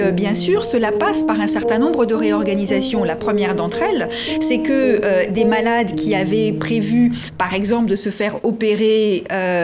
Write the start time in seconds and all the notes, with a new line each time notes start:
0.00 F3
0.54 A#3
0.80 G#3
1.06 D#4
1.61 A#3
2.14 D#4
2.37 C#4
2.67 C4
2.93 A#3
3.19 G#3
3.71 A#3
4.27 D#4
4.80 G#3
5.37 A#3
5.89 D#3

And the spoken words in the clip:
euh, bien sûr, cela passe par un certain nombre de réorganisations. La première d'entre elles, c'est que des malades qui avaient prévu, par exemple, de se faire opérer